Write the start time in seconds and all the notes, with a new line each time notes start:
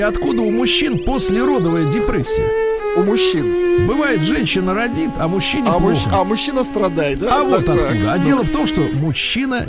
0.01 F4
1.12 F#4
1.66 G#4
2.25 A4
2.79 G#4
3.06 F#4
3.38 F4
3.90 D#4
4.51 C#4
7.30 F#4
7.59 F4
7.86 D#4
8.12 C#4
8.41 D#4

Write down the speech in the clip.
откуда у мужчин послеродовая депрессия. у мужчин. Бывает, женщина родит, а мужчине А, плохо. муж- а мужчина страдает, да? А вот Так, так. откуда. А Ну, дело в том, что мужчина